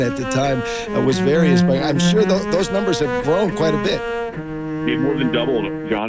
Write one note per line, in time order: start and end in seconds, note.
0.01 0.22 C#4
0.22 0.43 C4
0.46 0.86 A#3
0.86 1.08 G#3
1.12 1.31 F#3
1.31 1.75 F3
1.76 1.95 D#3
1.95 2.17 F3
2.17 2.38 F#3
2.38 2.59 G#3
2.60 3.04 A#3
3.04 3.24 B3
3.24 3.46 A#3
3.50 3.89 G#3
3.89 4.32 A#3
4.36 5.98 D#3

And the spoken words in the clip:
at the time uh, was very inspiring. I'm sure th- those numbers have grown quite a bit. They've more than doubled, John.